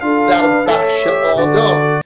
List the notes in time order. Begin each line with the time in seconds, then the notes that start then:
0.00 D4 F4 A4 F5
0.37 D4 B4
0.65 A3 A4 C#5 E5
1.04 G4
1.35 D3 F#4 A4 D5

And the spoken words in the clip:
در بخش عادات